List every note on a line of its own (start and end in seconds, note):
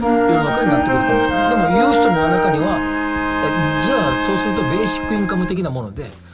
0.00 0.43 A#3
0.00 0.42 D4
0.00 0.85 A#4
0.00 0.44 F5
0.42 1.70 D#4
0.42 0.64 D#4
0.42 1.29 G5
0.64 0.85 D4
0.86 1.07 C4
0.86 1.69 C5
1.07 1.28 A#3
1.29 1.71 G#3
1.29 2.14 F5
1.69 2.13 A#3
1.69 2.14 D4
1.69 2.54 A#4
2.14 2.58 D#3
2.14 5.52 D#4
2.14 2.57 G5
2.58 5.52 G#3
2.58 5.52 C5
2.58 5.52 G#5